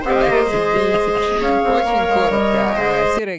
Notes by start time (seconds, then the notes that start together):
0.00 C4 G4 C5 D#5
0.30 A#3
0.47 G#3 G#4
1.40 C#4 C#5 F5
1.63 C4
1.82 A#3 A#4
2.08 G#3
2.29 G3 D#5
2.76 G#3 G#4 C5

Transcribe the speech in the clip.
подождите. Очень коротко. А, серая